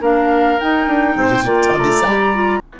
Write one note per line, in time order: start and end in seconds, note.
0.00 0.58 A#3
0.00 0.58 D4
0.00 1.16 A#4
0.00 0.59 F5
0.59 1.44 D#4
0.59 0.86 D#4
0.59 1.75 G5
0.86 1.15 D4
1.16 1.45 C4
1.16 1.44 C5
1.44 1.73 A#3
1.44 2.02 F4
1.44 2.59 D5
1.76 2.04 A3
1.76 2.60 A#5
2.04 2.60 G3
2.04 2.34 G4
2.34 2.60 F4